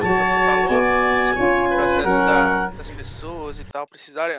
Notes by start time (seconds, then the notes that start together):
0.00 F#3 F#4 C#5 A5
0.66 B3 D5 G#5
1.35 C#4 F4 C#5
1.70 B4
2.02 F#3 C#4 A#4 F#5